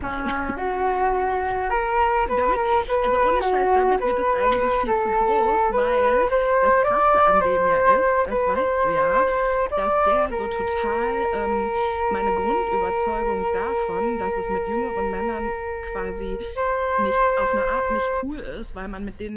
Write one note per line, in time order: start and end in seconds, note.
0.02 0.57 C#4
0.57 1.70 F#4
1.70 2.27 A#4
2.28 2.55 B4
2.55 2.84 A#4
2.88 3.40 B4
3.40 3.97 F#4
4.00 4.85 B4
4.86 5.72 A4
5.72 6.29 B4
6.29 6.83 C5
6.83 7.41 D5
7.41 8.26 C5
8.30 8.54 B4
8.54 9.69 C5
9.70 10.28 D5
10.30 16.55 A#4
16.55 18.27 C5